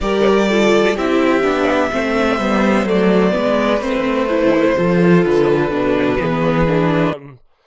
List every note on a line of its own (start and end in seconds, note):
0.00 0.96 G3
0.00 0.49 G4
0.00 0.48 A#4
0.00 0.96 D5
0.48 0.96 F4
0.48 0.94 A4
0.94 1.43 C4
0.94 1.42 E4
0.94 1.89 G4
0.94 2.87 E5
1.42 1.90 B3
1.42 1.89 D4
1.91 2.38 A3
1.91 2.38 C4
1.91 3.34 C5
2.38 2.85 G3
2.38 2.86 B3
2.85 3.32 F#3
2.85 3.30 A3
2.85 3.81 D5
3.30 3.81 G#3
3.30 3.78 B3
3.30 4.77 B4
3.80 4.76 A3
3.80 4.28 C4
3.80 5.24 C5
4.29 4.75 E4
4.75 5.24 F3
4.75 5.70 F4
4.75 6.19 A4
5.24 5.71 D3
5.24 7.13 B4
5.70 6.18 B2
5.70 6.18 D4
6.18 7.13 E3
6.18 6.66 B3
6.18 7.13 G#4
6.66 7.13 D4